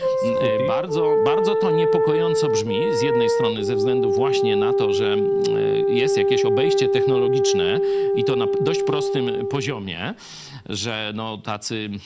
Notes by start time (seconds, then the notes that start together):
0.00 C5
0.88 A4
2.66 A#4
3.57 G4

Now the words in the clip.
E, bardzo, bardzo to niepokojąco brzmi. Z jednej strony ze względu właśnie na to, że e, jest jakieś obejście technologiczne i to na dość prostym poziomie, że no, tacy